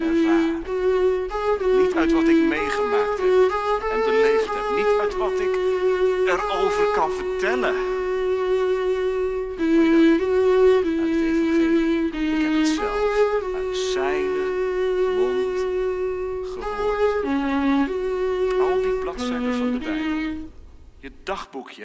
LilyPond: \new Staff \with { instrumentName = "viola" } { \time 4/4 \tempo 4 = 94 e'4 fis'4 gis'8 fis'8 e'4 | gis'4 fis'8 gis'8 a'4 gis'4 | fis'2 gis'4 fis'4~ | fis'2. e'4 |
fis'4 e'2 dis'4 | gis'4 fis'2.~ | fis'2 gis'4 cis'4 | fis'2 b4 dis'4 | }